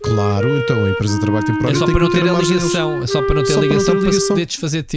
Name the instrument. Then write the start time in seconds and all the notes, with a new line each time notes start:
clarinet
0.00 G#4
0.35 A#4
1.03 D#4
1.70 F4
3.07 G4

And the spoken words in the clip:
Claro, então a empresa de trabalho temporário é só para não ter, ter a ligação. É só para não ter a ligação para, ligação... para desfazer ti.